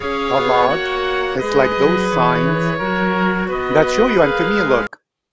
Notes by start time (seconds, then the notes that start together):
0.00 C#4 G#4 C#5 F5
0.36 B3
0.68 A#3 F#4 F#5
1.38 G#3 G#4 B4 D#5
1.77 F#3
2.10 E3 C#5
2.78 F#3 F#4 A#4
3.48 B3 B4 D#5
4.17 A#3 G#4 F5
4.53 G#3